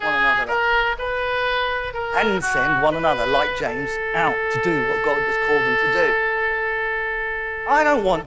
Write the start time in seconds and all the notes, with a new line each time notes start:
0.00 G#4
0.47 A#4
0.98 B4
1.93 A#4
2.40 F#4
2.91 B4
3.65 A4